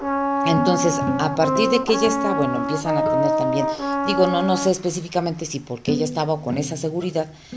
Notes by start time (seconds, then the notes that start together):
0.00 C#4
1.38 C4
1.91 C#4
2.83 D#4
3.77 C#4